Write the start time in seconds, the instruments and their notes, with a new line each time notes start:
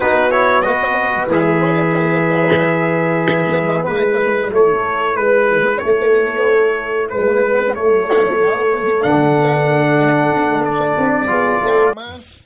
0.00 tuba B3, trombone D#4, horn F#4, trumpet B4
0.31 trombone E4, trumpet C#5
0.61 trombone F#4, horn B4, trumpet D#5
1.26 tuba E3, trombone G#4, trumpet E5
3.85 tuba G#3, trombone E4, trumpet B4
4.50 tuba A3, horn A4, trumpet C#5
5.15 tuba G#3, horn B4, trumpet B4
5.78 tuba A3, horn A4, trumpet C#5
7.09 tuba G#3, trumpet B4, horn B4
7.74 tuba A3, horn A4, trumpet C#5
9.01 tuba D3, trombone D4, trumpet F#5
10.30 tuba D4
10.64 trumpet D5
10.97 tuba C4
11.27 tuba B3, trombone F4, horn G#4
11.61 tuba A3, horn A4